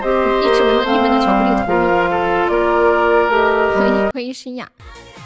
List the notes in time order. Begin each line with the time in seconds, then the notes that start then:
0.00 C4 G4 C5 D#5
0.43 A#3
0.83 A3 C4 F5
1.24 G3
1.65 F3 F4 A#4
2.10 A4
2.47 A#3 A#4 D5
3.28 A3 G4 D#5
3.74 G3